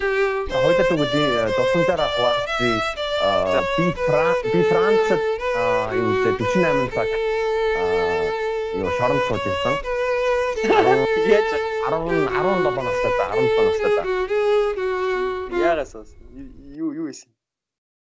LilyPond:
\new Staff \with { instrumentName = "violin" } { \time 4/4 \tempo 4 = 122 g'4 c''4 d''4 c''4 | d''4 e''4 d''4 cis''4 | b'4 a'2 b'4 | fis'4 b'4 a'2~ |
a'2 b'4 cis''4 | b'4. a'2~ a'8~ | a'8 g'8 fis'4 b'4 a'4 | gis'8 fis'8 gis'4 fis'4. f'8 | }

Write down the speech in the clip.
За хоёлаа тэгвэл дусамжаараа хуваалцъя. Би би Францад юу хэлээ 48 цаг юу шоронд сууж ирсэн. Яаж 10 17 настай да 17 настай да. Яагаас бас юу юу исэн.